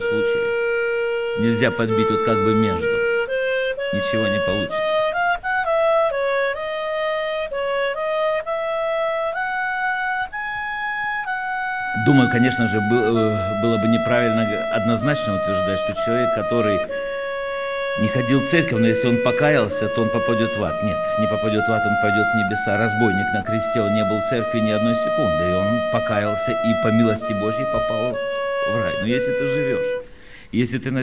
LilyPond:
\new Staff \with { instrumentName = "clarinet" } { \time 4/4 \tempo 4 = 64 ais'2 a'4 ais'8 c''8 | cis''4 dis''8 f''16 fis''16 e''8 cis''8 dis''4 | cis''8 dis''8 e''4 fis''4 gis''4 | fis''2 e''2 |
dis''4 e''8 dis''8 cis''2 | b'4 cis''4 dis''4 f''4 | fis''4 e''4 dis''2 | e''4 dis''4 cis''4 b'4 | }